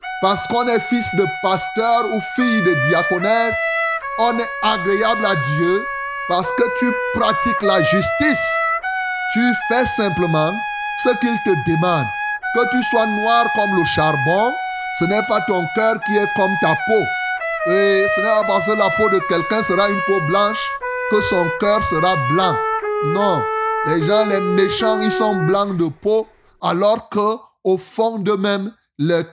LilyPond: \new Staff \with { instrumentName = "trumpet" } { \time 4/4 \tempo 4 = 75 fis''2. d''4 | e''4 cis''2. | b'4 cis''8 dis''8 e''4 fis''4 | gis''2.~ gis''8 fis''8 |
gis''2 fis''2 | gis''4 fis''8. e''16 dis''4 e''4 | cis''2 b'4 cis''4 | a'8 gis'8 a'4 gis'4 fis'4 | }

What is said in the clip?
parce qu'on est fils de pasteur ou fille de diaconesse. On est agréable à Dieu parce que tu pratiques la justice. Tu fais simplement ce qu'il te demande. Que tu sois noir comme le charbon, ce n'est pas ton cœur qui est comme ta peau. Et ce n'est pas parce que la peau de quelqu'un sera une peau blanche que son cœur sera blanc. Non. Les gens, les méchants, ils sont blancs de peau, alors que, au fond d'eux-mêmes, leurs